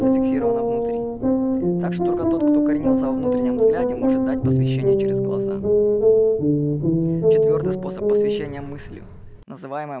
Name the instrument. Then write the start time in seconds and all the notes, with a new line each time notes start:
tuba
0.00 C4
0.40 A#3
1.22 C4
1.61 F3
1.99 F4
2.22 E4
2.39 D4
2.83 C4
3.22 B3
3.57 A3
3.77 B3
4.01 C4
4.42 C3
4.82 G3
5.62 G#3
6.00 A3
6.39 D3
6.82 E3
7.21 A3
7.63 F#3
7.99 G#3